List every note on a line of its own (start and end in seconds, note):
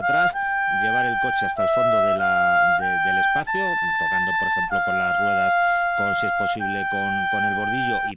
0.00 0.31 F5
0.32 1.56 G5
1.56 2.18 E5
2.18 2.80 F5
2.80 3.42 G5
3.45 4.69 A5
4.69 6.57 F5
6.58 8.11 G5